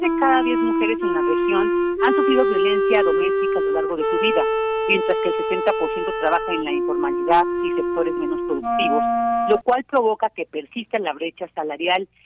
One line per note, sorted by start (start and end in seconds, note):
0.00 0.98 E4
0.98 1.96 F4
1.96 3.93 G4
3.98 6.64 A4
6.64 8.61 F4
8.61 9.59 A#3